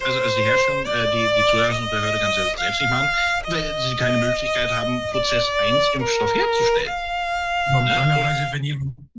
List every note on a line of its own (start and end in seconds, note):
0.00 0.85 C5
0.85 1.70 D5
1.70 2.56 D#5
2.57 3.42 F5
3.44 5.13 D#5
5.13 5.98 D5
5.99 6.85 A#4
6.85 8.55 F5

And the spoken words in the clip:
Also, also die Herstellung, äh, die, die Zulassungsbehörde kann es ja selbst nicht machen, weil sie keine Möglichkeit haben, Prozess 1 Impfstoff herzustellen. Normalerweise, wenn jemand,